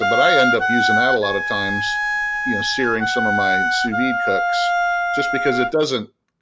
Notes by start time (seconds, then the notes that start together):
0.00 F5
0.58 F#5
1.21 G#5
2.99 F#5
3.91 F5